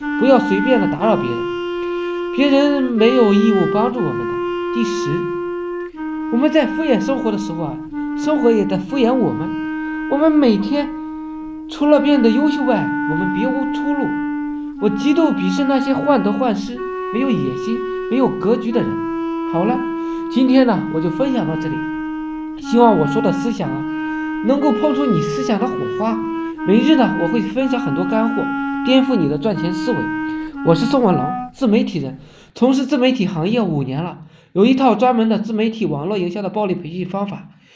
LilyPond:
\new Staff \with { instrumentName = "clarinet" } { \time 4/4 \tempo 4 = 61 d'4 f'2 g'4 | f'2 dis'2 | d'4 dis'2. | d'2. cis'4~ |
cis'4 fis'2 e'4~ | e'4 dis'2 cis'4 | dis'4 gis'4 fis'8 e'8 dis'4 | cis'2 dis'4 cis'8 b8 | }